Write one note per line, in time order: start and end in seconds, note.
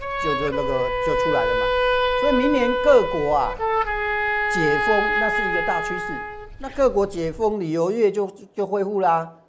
0.00 0.51 C#5
0.51 3.56 B4
3.58 3.85 A4
3.85 6.50 G#4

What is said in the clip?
就就那个就出来了嘛。所以明年各国啊解封，那是一个大趋势。那各国解封，旅游业就就恢复啦。